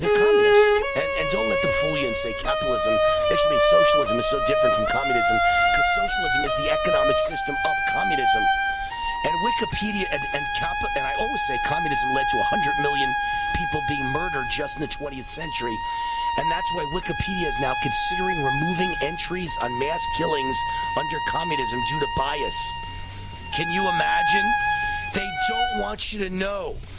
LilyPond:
\new Staff \with { instrumentName = "violin" } { \time 4/4 \tempo 4 = 74 gis'4 cis''2 dis''4 | d''4 dis''4 f''4. fis''8 | dis''4 g''2 ais''4 | gis''1~ |
gis''2. ais''4~ | ais''4 gis''2. | ais''1~ | ais''4 gis''2 fis''4 | }